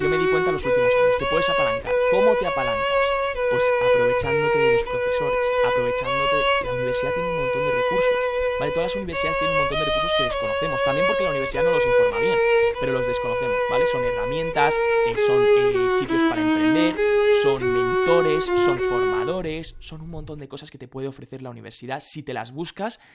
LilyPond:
\new Staff \with { instrumentName = "violin" } { \time 4/4 \tempo 4 = 99 fis'4 b'4 cis''4 b'4 | cis''4. b'4. ais'4 | b'2 cis''4 b'4~ | b'2. cis''4 |
dis''4 cis''2 b'4 | ais'4 b'2. | ais'4 gis'4 fis'8 e'8 dis'4 | gis'4 fis'4. f'8 fis'4 | }